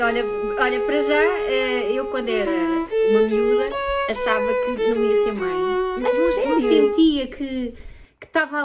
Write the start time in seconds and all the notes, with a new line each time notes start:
0.00 G#4
2.26 F#4
2.45 E4
2.90 A4
3.30 G#4
3.70 C#5
4.14 B4
4.76 A4
4.95 G#4
5.39 F#4
6.00 B4
6.44 A#4
6.61 G#4